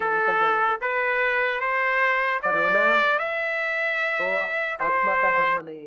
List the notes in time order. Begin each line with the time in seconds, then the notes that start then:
0.00 A4
0.81 B4
1.60 C5
2.42 D5
3.19 E5
4.79 C5